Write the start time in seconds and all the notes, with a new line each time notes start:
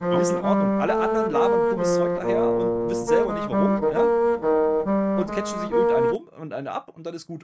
0.00 F3
0.42 G3
0.85 A3
1.33 A#3
1.76 F3
2.22 A#2
3.06 A#3
3.26 G#3
3.51 G3
3.80 D#3
3.94 A#3
4.41 D#3
4.84 G3
5.26 G#3
5.70 A#3